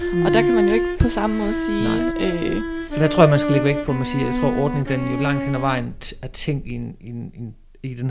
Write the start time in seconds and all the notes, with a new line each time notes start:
0.00 F4
1.00 E4
2.90 D4
3.88 B3
4.86 C#4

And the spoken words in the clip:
Mm. Og der kan man jo ikke på samme måde sige, Nej. øh, Der tror jeg, man skal lægge vægt på, at man siger, jeg tror, ordningen den jo langt hen ad vejen er tænkt i, en, i, en, i, en, i den